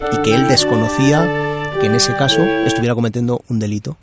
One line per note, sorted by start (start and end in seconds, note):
0.00 0.29 D4
0.00 0.14 D4
0.00 0.55 A4
0.00 0.26 F#5
0.14 0.57 D3
0.29 0.55 E4
0.29 0.58 G5
0.55 1.14 D4
0.55 0.84 F#4
0.55 2.25 D5
0.55 1.74 A5
0.85 1.13 G4
1.13 1.71 D3
1.13 1.70 A4
1.72 2.29 G3
1.72 2.27 G4
1.72 2.85 G5
2.25 2.85 A3
2.25 2.84 E4
2.25 2.83 C#5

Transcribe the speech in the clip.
y que él desconocía que en ese caso estuviera cometiendo un delito.